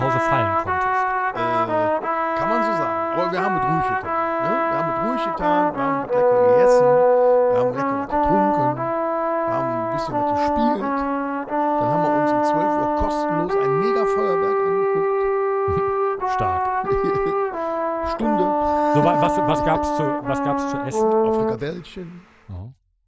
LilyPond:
\new Staff \with { instrumentName = "trombone" } { \time 4/4 \tempo 4 = 89 e'4 fis'4 e'8 dis'8 e'4~ | e'4 fis'4 e'2 | d'8 cis'8 b2~ b8 cis'8 | d'4 e'2 d'4 |
cis'4 d'2. | g'1 | fis'4 g'4 e'4 d'4~ | d'2 cis'4 a4 | }